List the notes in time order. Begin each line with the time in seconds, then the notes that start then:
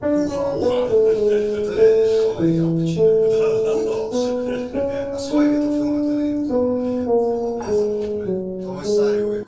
0.02 D4
0.28 C#4
0.61 B3
0.89 A3
1.14 G#3
1.76 A3
2.38 E3
2.96 A3
4.11 B3
4.73 C#4
5.30 D4
6.49 B3
7.06 A#3
7.66 G#3
8.25 F#3
8.83 G#3